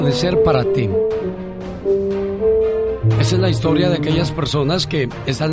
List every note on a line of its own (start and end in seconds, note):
0.00 0.30 B3
0.31 0.62 A3
0.63 0.91 G3
0.91 1.21 A3
1.21 1.82 F#3
1.83 2.38 G3
2.38 2.99 A3
3.02 3.62 A2
3.63 4.23 D3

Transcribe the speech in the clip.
de ser para ti. Esa es la historia de aquellas personas que están